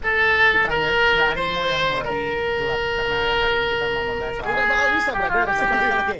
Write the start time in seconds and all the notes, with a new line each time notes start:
0.03 A4
0.69 A#4
1.35 C5
2.04 A#4
4.44 G#4
5.13 G4
5.29 F4
5.45 G4